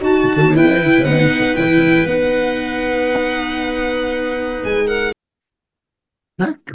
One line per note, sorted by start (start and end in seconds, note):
0.00 0.52 D#4
0.00 0.51 F#4
0.00 0.52 F#4
0.00 0.55 A5
0.53 1.05 E4
0.53 1.03 E4
0.53 4.86 B4
0.53 1.04 G5
1.03 1.54 B3
1.03 1.56 D#4
1.03 1.55 F#5
1.54 2.05 E3
1.54 2.07 E4
1.54 2.06 G5
2.06 4.62 B3
2.06 5.12 D#4
2.06 4.63 F#5
4.64 5.12 G#3
4.64 4.87 G#5
4.86 5.12 A#4
4.86 5.12 F#5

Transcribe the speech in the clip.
упоминается раньше Хошен и Ифот. Так